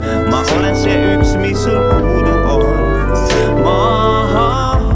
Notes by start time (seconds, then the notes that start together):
0.00 C#4 E4 A4 E5
0.50 D4 F#5
1.49 G#3 B3 B4 E5
2.02 E4 D5
2.51 A3 A4 C#5
2.75 A#3 G4
3.03 B3 D4 F#4 B4
3.31 A3
3.52 G3 B4 E5
4.01 A3 C#4 A4
4.28 G4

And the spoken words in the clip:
ma olen see üks, mis sul puudu on. ma